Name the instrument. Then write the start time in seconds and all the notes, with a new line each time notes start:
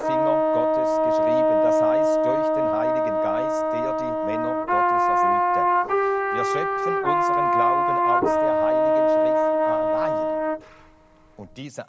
trombone
0.00 D#4
4.67 F4
5.89 G4
7.04 F4
8.24 D#4